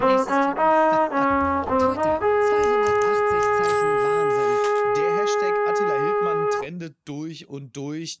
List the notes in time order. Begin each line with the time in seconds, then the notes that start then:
0.00 C4
0.28 C#4
0.56 D#4
1.10 C#4
1.68 C4
1.96 D#4
2.20 G#4